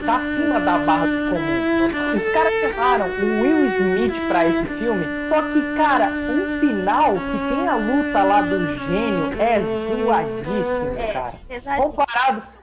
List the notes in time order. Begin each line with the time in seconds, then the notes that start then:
0.00 D4
1.35 E4
1.92 D4
2.16 A4
2.72 G4
2.99 F#4
4.09 E4
4.67 D4
7.15 C#4
7.67 D4
8.77 C#4
9.34 A3
10.44 B3